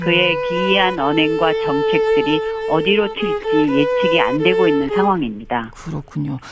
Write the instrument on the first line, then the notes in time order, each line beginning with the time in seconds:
violin
0.00 B4
0.97 A4
3.17 G#4
3.43 A4
3.68 B4
4.38 A4
4.88 G#4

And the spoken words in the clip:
그의 기이한 언행과 정책들이 어디로 튈지 예측이 안 되고 있는 상황입니다. 그렇군요.